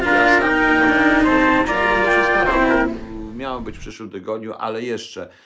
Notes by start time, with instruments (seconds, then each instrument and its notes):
0.00 cello D4 F4, trumpet A#4, clarinet F5
0.40 cello D#4, clarinet G5
0.85 cello D4
1.23 cello C4, trumpet C5, clarinet A5
1.65 cello A#3 F4, trumpet D5, clarinet A#5
2.05 clarinet G5
2.45 cello C4 E4, trumpet C5
2.69 trumpet A#4